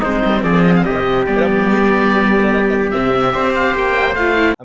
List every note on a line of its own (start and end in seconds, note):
0.00 0.23 G#3
0.00 1.27 C4
0.00 0.41 D#4
0.00 0.43 C5
0.24 0.42 G3
0.42 0.84 F3
0.42 0.85 G#4
0.42 0.62 D5
0.62 0.72 D#5
0.76 0.84 F5
0.84 1.26 C3
0.84 3.33 G4
0.84 1.25 D#5
1.25 2.92 G3
1.25 2.92 B3
1.25 2.90 D5
2.90 3.34 C3
2.90 3.31 C4
2.90 3.52 E5
3.31 3.74 C4
3.31 4.14 G4
3.31 4.55 C5
3.54 3.75 F5
3.74 4.15 A#3
3.74 4.15 G5
4.15 4.55 A3
4.15 4.36 F4
4.15 4.55 F5
4.36 4.55 E4